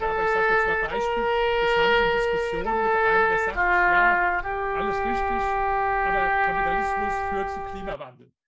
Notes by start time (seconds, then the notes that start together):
0.00 A4
0.90 A#4
2.64 A4
3.54 F4
4.42 G4